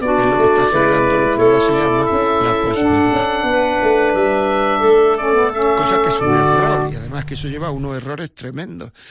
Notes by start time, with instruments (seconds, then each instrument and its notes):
0.00 tuba B3, saxophone D4, clarinet F#4, oboe D5
0.36 tuba A3
0.70 tuba G#3, saxophone E4, clarinet B4
1.37 tuba A3, clarinet A4, oboe C#5
1.72 oboe D5
2.05 tuba C#4, oboe E5
2.75 tuba D4, saxophone D4, oboe F#5
3.12 tuba C#4
3.43 tuba B3, clarinet B4
3.82 tuba A3
4.13 tuba G3, oboe E5
4.79 tuba A3, clarinet A4
5.17 saxophone C#4, oboe D5
5.33 saxophone B3
5.53 saxophone C#4, oboe E5
6.19 tuba D3, saxophone F#4, oboe D5